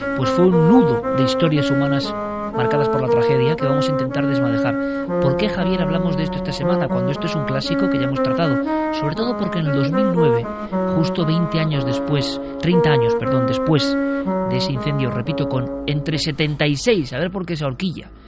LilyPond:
\new Staff \with { instrumentName = "bassoon" } { \time 4/4 \tempo 4 = 118 cis'8 c'8 ais4 c'4 cis'4 | gis4 a4 ais4 c'4 | cis'2 f4 fis4~ | fis4 f8 fis8 gis4 cis'4 |
c'8 cis'8 dis'4 gis4 cis'8 c'8 | ais8 gis8 fis4 gis4 cis4~ | cis4 ais4 c'4 cis'4 | fis4 gis4 cis2 | }